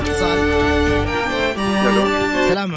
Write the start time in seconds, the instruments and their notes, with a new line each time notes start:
0.00 viola D4, cello D4, violin A4 F#5
1.03 cello A#3, violin A#4 G5
1.29 cello A3, violin C5
1.55 cello G3, viola G4, violin D5 A#5
2.04 cello D4, violin A5
2.32 viola F#4, violin C5